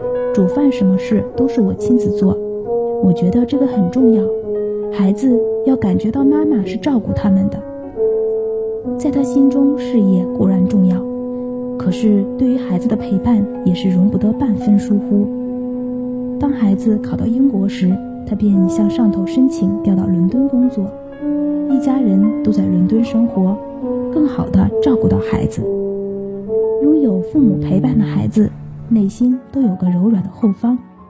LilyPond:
\new Staff \with { instrumentName = "tuba" } { \time 4/4 \tempo 4 = 68 b4. ais8 gis4 ais4 | b8 a8 gis4 a4 gis8 fis8 | cis'4 a4 b2~ | b1~ |
b1~ | b4 e'2 cis'4 | d'2 cis'4 b4 | a4 g4 a4 d4 | }